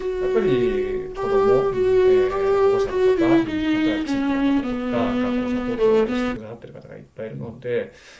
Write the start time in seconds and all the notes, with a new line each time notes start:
0.00 F#4
1.15 G4
1.73 F#4
2.29 G4
2.89 F#4
3.17 E4
3.46 D#4
4.05 C#4
4.63 B3
5.77 A3
6.07 B3